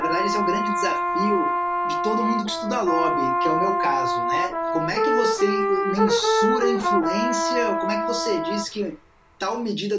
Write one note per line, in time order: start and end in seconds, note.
0.00 2.46 F4
2.46 2.86 E4
2.86 4.51 F4
4.51 4.92 E4
4.95 5.36 A4
5.38 5.97 G4
5.97 6.08 A4
6.08 6.19 A#4
6.22 6.60 A4
6.60 6.81 G4
6.83 7.03 F4
7.03 8.68 E4